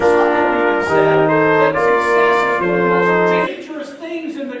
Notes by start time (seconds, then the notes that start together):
0.00 A#3 D4 F4 A#4
0.86 D#3 D#4 G4
1.28 A4 C5
1.73 A#3 F4 A#4 D5
2.59 F3 A4 C5
3.04 D#4